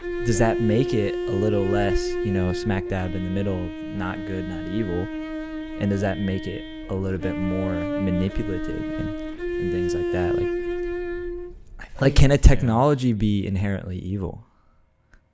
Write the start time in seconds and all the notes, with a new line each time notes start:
0.00 F4
2.95 D#4
7.20 D4
8.28 D#4
9.37 F4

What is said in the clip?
does that make it a little less you know smack dab in the middle of not good not evil and does that make it a little bit more manipulative and and things like that? Like like can a technology be inherently evil?